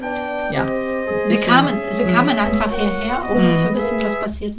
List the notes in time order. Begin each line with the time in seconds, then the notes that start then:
0.00 B3 D4 D5 G5
0.53 C4 G4 C5 D#5
1.06 G#3 G#4
1.62 C#4 C#5 E5
2.43 B3
2.68 A#3 F#4 F#5
3.21 B3 B4 D#5
3.74 A#3 G#4 E5
4.03 G#3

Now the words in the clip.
ja. Sie kamen, sie kamen einfach hierher, ohne mm. zu wissen, was passiert